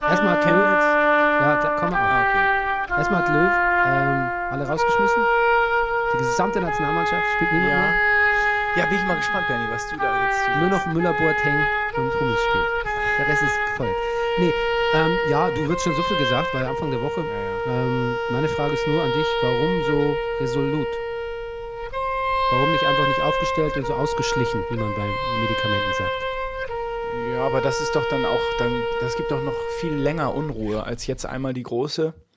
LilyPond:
\new Staff \with { instrumentName = "oboe" } { \time 4/4 \tempo 4 = 63 d'2 g'4 f'4~ | f'4 ais'2 gis'4~ | gis'2~ gis'8 g'4 gis'8~ | gis'8 ais'4 gis'4 ais'4.~ |
ais'8 c''4 ais'2~ ais'8~ | ais'2. c''4~ | c''4 ais'4 c''2 | ais'1 | }